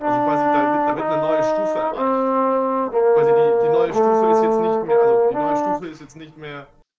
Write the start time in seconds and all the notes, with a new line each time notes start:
0.00 D4
0.98 D#4
1.96 C4
2.91 A#3
3.93 A3
4.85 A#3
5.33 D4